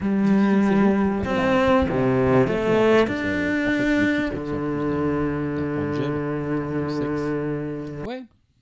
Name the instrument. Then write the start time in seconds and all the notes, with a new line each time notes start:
cello
0.00 G3
1.24 C4
1.89 C3
2.47 A3
3.07 D4
4.34 D3